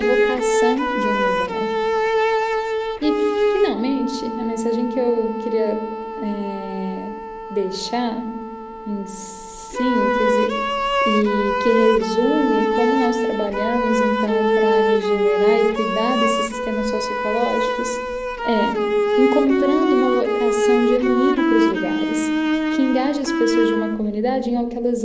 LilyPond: \new Staff \with { instrumentName = "violin" } { \time 4/4 \tempo 4 = 80 gis'8 a'8 b'4 a'2 | gis'4 a'2.~ | a'1~ | a'4 b'4 cis''4 b'4 |
a'2 b'4 a'4 | gis'4 cis''4 b'2~ | b'8 ais'8 gis'4 fis'4 gis'4 | fis'8 e'8 dis'2 e'4 | }